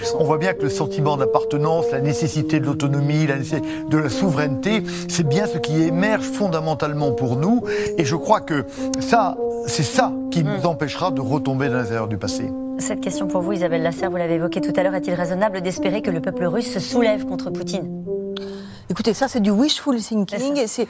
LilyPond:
\new Staff \with { instrumentName = "tuba" } { \time 4/4 \tempo 4 = 103 ais4 g4 a4 ais4 | dis2 dis'4 c'4 | f4 ais4 c'4 cis'4 | ais4 gis4 cis'4 c'4 |
ais4 c'4 cis'4 c'4 | ais4 c'4. d'8 e'8 c'8 | f'8 e'8 d'4 cis'4 d'8 c'8 | b4 c'4 f4 g4 | }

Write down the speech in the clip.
On voit bien que le sentiment d'appartenance, la nécessité de l'autonomie, la nécessité de la souveraineté, c'est bien ce qui émerge fondamentalement pour nous. Et je crois que ça, c'est ça qui nous hmm. empêchera de retomber dans les erreurs du passé. Cette question pour vous, Isabelle Lasserre, vous l'avez évoqué tout à l'heure, est-il raisonnable d'espérer que le peuple russe se soulève contre Poutine? Écoutez, ça c'est du wishful thinking.